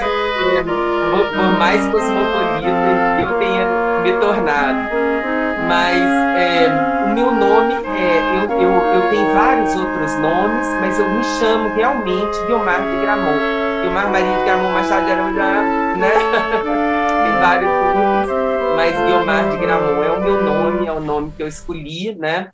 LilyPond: <<
  \new Staff \with { instrumentName = "flute" } { \time 4/4 \tempo 4 = 92 dis''4 d''4 dis''2 | f''4 cis''2 dis''4~ | dis''4 f''2 g''4 | gis''4 f''4 g''4 gis''4~ |
gis''2~ gis''8 dis''4 e''8~ | e''4. fis''4 gis''4 a''8~ | a''4. f''4. g''4 | e''4 f''8 e''8 d''2 | }
  \new Staff \with { instrumentName = "oboe" } { \time 4/4 b'4 ais'2 c''4 | a'4 f'2 gis'4~ | gis'2. ais'4 | c''4 cis''2 c''4~ |
c''2.~ c''8 cis''8~ | cis''4. b'2 a'8~ | a'8 cis''4 d''2 b'8 | c''2. b'4 | }
  \new Staff \with { instrumentName = "clarinet" } { \time 4/4 gis'8 fis'8 f'4 dis'8 cis'8 c'8 ais8 | c'4 ais2 c'8 cis'8 | dis'8 c'8 cis'2. | dis'4 cis'8 dis'16 f'16 dis'2~ |
dis'2~ dis'8 gis'4.~ | gis'8 a'4 fis'4 e'4.~ | e'8 a'2~ a'8 g'4~ | g'4 f'8 g'8 a'4 g'8 f'8 | }
  \new Staff \with { instrumentName = "bassoon" } { \time 4/4 gis2 g4 a4 | f4 ais2 gis8 ais8 | c'8 gis8 cis'4 c'4 ais4 | gis4 ais4 dis4 gis4~ |
gis2.~ gis8 cis'8~ | cis'4. dis'4 e'4 cis'8~ | cis'8 a4 d'4 c'8 b8 g8 | c'8 b8 a8 g8 f4 g4 | }
>>